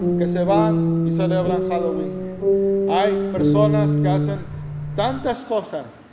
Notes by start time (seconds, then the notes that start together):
0.00 F3
0.48 E3
1.45 F#3
2.40 G3
3.36 D3